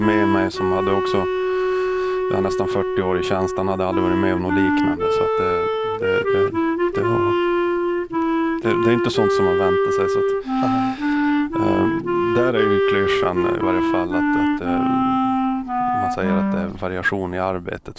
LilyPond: \new Staff \with { instrumentName = "clarinet" } { \time 4/4 \tempo 4 = 115 e'4 fis'2.~ | fis'2.~ fis'8 e'8~ | e'8 d'4 a'2 ais'8 | g'8 e'8 f'16 g'16 f'2 e'8~ |
e'8 f'4 g'2~ g'8 | c'4 d'4 e'4 f'4 | g'4. f'8 e'4 d'4 | c'2 b4 g4 | }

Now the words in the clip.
med mig som hade också jag har nästan 40 år i tjänst. Han hade aldrig varit med om något liknande. Så att det, det, det, det, var, det, det är inte sånt som man väntar sig. Så att, Eh, där är ju klyschan i varje fall att, att eh, man säger att det är variation i arbetet